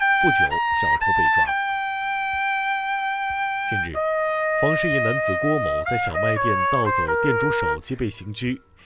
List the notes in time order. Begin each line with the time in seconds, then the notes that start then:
0.00 G5
0.50 A#5
1.00 A5
1.46 G5
3.94 D#5
5.85 F5
6.13 D#5
6.35 C#5
6.85 C5
7.07 A#4